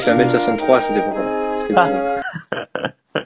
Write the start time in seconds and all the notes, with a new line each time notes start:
0.00 D4 F4 A#4 F5
0.56 D#4 G5
1.11 C4 G#4 G#5
1.65 C#4
1.71 F5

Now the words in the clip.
fait c'est, 1m63, c'était pour, c'était ah, pour,